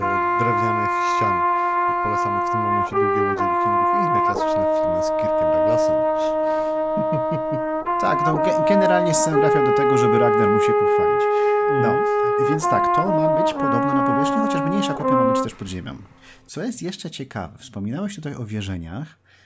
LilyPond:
\new Staff \with { instrumentName = "trombone" } { \time 4/4 \tempo 4 = 124 f'1~ | f'2 g'4 f'4~ | f'4 dis'2.~ | dis'1~ |
dis'16 f'4 dis'2 gis'8.~ | gis'1~ | gis'2 f'4 dis'4 | cis'2. c'4 | }